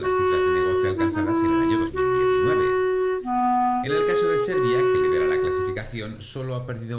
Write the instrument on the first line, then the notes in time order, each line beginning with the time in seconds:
clarinet
0.00 F#4
0.94 E4
1.11 D#4
1.24 E4
1.93 F#4
3.21 B3
3.85 G#4
4.48 F#4